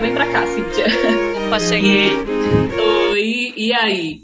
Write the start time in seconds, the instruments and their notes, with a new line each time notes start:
0.00 cello A#2, viola C#4, violin F4 A#4
0.44 cello A#3
0.68 viola D#4, violin C5
0.90 viola F4, violin A#4 C#5
1.13 cello G#3
1.35 cello G3, viola D#4, violin D#5
1.57 cello F3, violin G#4
1.80 cello D#3, violin G4 A#4
2.01 viola C#4
2.23 cello G#3, viola C4, violin D#4 G#4
2.69 cello A#3, viola F4, violin A#4 C#5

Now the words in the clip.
Vem para cá, Cíntia. Opa, cheguei. Oi, e aí?